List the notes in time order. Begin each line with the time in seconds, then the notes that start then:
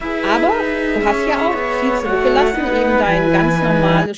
0.00 E4 G#4 B4 E5
0.50 D#4
1.01 C#4 C#5
1.53 B3
2.04 A3 F#4 F#5
2.53 B3 D#4 B4
3.04 E3 E4 G#5
3.59 D#4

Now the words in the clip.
Aber du hast ja auch viel zurückgelassen, eben dein ganz normales